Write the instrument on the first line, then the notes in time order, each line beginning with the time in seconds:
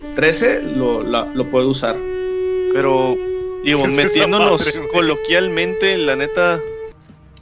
viola
0.01 D4
1.85 F#4
3.69 G#4
4.61 A4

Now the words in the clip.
13, lo, la- lo puede usar. Pero, digo, Es metiéndonos madre, coloquialmente, la neta,